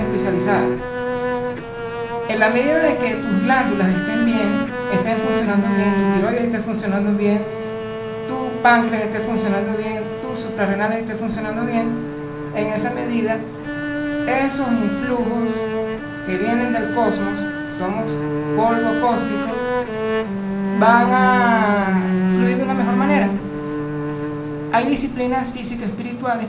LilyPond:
\new Staff \with { instrumentName = "cello" } { \time 4/4 \tempo 4 = 77 b,4 b4 ais4 b4 | cis'4 d'8 cis'8 b8 a8 g4 | a1~ | a2~ a8 d4.~ |
d4. d'4 cis'4 a8~ | a8 d'2~ d'8 d4 | d'8 cis'8 b8 a8 g2 | fis4 g4 d2 | }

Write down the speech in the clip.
especializadas. En la medida de que tus glándulas estén bien, estén funcionando bien, tu tiroides esté funcionando bien, tu páncreas esté funcionando bien, tus suprarrenales esté funcionando bien, en esa medida esos influjos que vienen del cosmos, somos polvo cósmico, van a fluir de una mejor manera. Hay disciplinas físico-espirituales